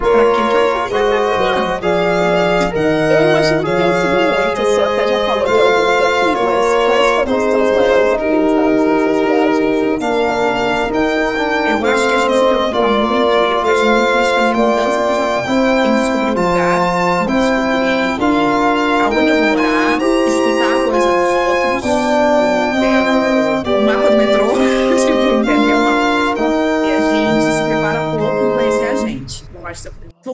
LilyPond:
<<
  \new Staff \with { instrumentName = "violin" } { \time 4/4 \tempo 4 = 66 cis''4 dis''4 f''4 fis''4 | f''4 dis''4 f''4 cis''4 | c''4 ais'2 f''4 | g''4 f''8 dis''8 d''4 f''4 |
g''2 a''4 g''4 | f''4 g''8 gis''8 ais''4 gis''4 | g''2 d''4 dis''4 | f''4 g''2 c''4 | }
  \new Staff \with { instrumentName = "horn" } { \time 4/4 ais'4 c''4 d''4 dis''4 | cis''4 c''2 ais'4 | gis'4 g'2 ais'4~ | ais'4 c''4 ais'4 c''4 |
d''4 c''2. | ais'2 c''2 | d''4 dis''4 d''4 c''4 | ais'2. gis'4 | }
  \new Staff \with { instrumentName = "trombone" } { \time 4/4 f'4 fis'4 gis'4 ais'4 | gis'2 f'2 | dis'2. d'4 | dis'8 d'8 c'4 f'2~ |
f'4 e'4 f'4 e'4 | f'4 dis'8 f'8 g'4 f'4 | d'4 c'4 g'2 | f'4 dis'2. | }
  \new Staff \with { instrumentName = "tuba" } { \time 4/4 ais4 gis8 fis8 f4 dis4 | f8 fis8 gis4 a4 ais4 | c'8 cis'8 dis'2 ais4 | dis'4 a4 ais4 a4 |
ais4 c'4 f4 c'4 | d'4 dis'4 e'4 f'4 | b4 c'4 b4 c'4 | d'4 dis'4 dis4 gis4 | }
>>